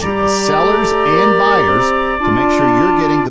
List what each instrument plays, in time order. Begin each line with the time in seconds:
0.00 bassoon G3, clarinet G4, oboe D5, flute A#5
0.56 bassoon A3
1.09 bassoon A#3
1.66 bassoon C4
2.18 bassoon D4, clarinet F4, flute A5